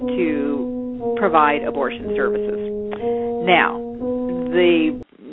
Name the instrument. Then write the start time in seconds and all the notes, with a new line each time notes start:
tuba
0.00 B3
1.00 A#3
2.03 G#3
2.99 A#3
4.00 B3